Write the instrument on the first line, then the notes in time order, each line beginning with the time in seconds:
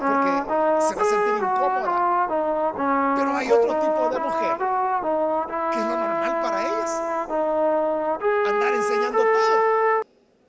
trombone
0.00 C#4
0.48 D#4
0.98 G#4
1.40 F#4
1.84 F4
2.29 D#4
2.76 C#4
3.46 A#3
3.67 D#4
4.14 E4
4.59 F#4
5.02 D#4
5.48 E4
7.29 D#4
8.20 G#4
9.12 A4